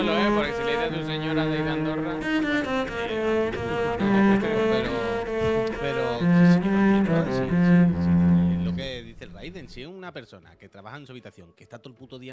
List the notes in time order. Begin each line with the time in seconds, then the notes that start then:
0.00 G#3
0.45 A#3
0.89 D#3
2.21 D#4
2.42 D4
2.65 C4
2.88 A#3
3.08 A3
3.55 A#3
3.98 G3
4.41 A3
4.86 A#3
5.26 A3
5.75 A#3
6.19 F3
6.61 G3
7.07 E3
7.25 C3
7.50 F3
7.92 F2